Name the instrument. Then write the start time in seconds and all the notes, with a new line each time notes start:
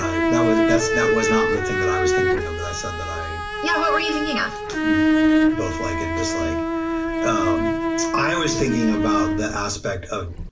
cello
0.00 E4
0.78 A4
1.57 F#4
2.38 G#4
4.73 D#4
5.50 E4
8.66 D#4